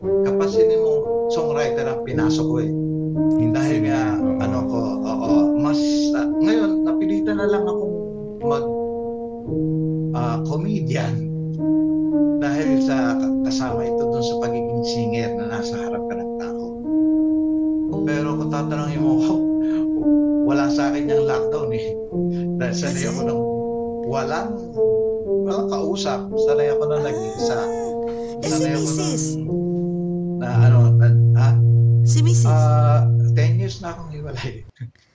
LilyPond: \new Staff \with { instrumentName = "tuba" } { \time 4/4 \tempo 4 = 57 g8 a8 ais4 dis4 dis'4 | c'4 d'4 dis'4 gis4 | ais4 dis2 dis'8 d'8 | c'4 ais2. |
dis'4 dis4 dis'4 d'4 | a4 f4 ais4. a8 | g4 a4 ais4 dis4 | f4 ais,2. | }